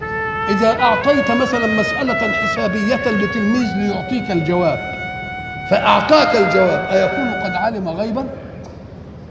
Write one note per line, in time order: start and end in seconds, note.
0.00 0.77 A4
0.78 1.01 B4
1.01 1.52 C#5
1.52 2.03 D#5
2.06 2.56 E5
2.56 3.59 C#5
3.60 6.17 F#5
6.18 6.66 F5
6.66 7.69 F#5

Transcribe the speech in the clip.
إذا أعطيت مثلا مسألة حسابية لتلميذ ليعطيك الجواب فأعطاك الجواب أيكون قد علم غيبا؟